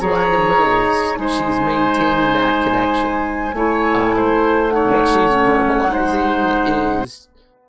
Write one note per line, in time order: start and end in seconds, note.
0.00 0.57 F3
0.00 1.15 G#4
0.00 1.18 C#5
0.00 1.16 A#5
0.57 1.16 D#4
1.15 3.52 G#3
1.15 3.51 D#4
1.15 3.55 C5
1.15 4.69 G#5
3.52 5.88 A3
3.52 4.70 E4
3.52 4.14 C#5
4.16 4.74 C5
4.69 5.28 D#4
4.69 5.91 C#5
4.69 7.04 F#5
5.28 5.87 C#4
5.87 7.05 G#3
5.87 7.04 D#4
5.87 7.05 C5